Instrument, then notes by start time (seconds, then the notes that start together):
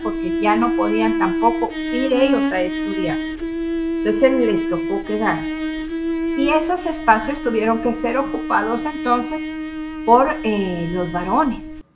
viola
0.00 E4
1.69 D#4
2.11 C#4
2.51 D#4
3.40 E4
5.04 D#4
5.89 E4
6.76 D#4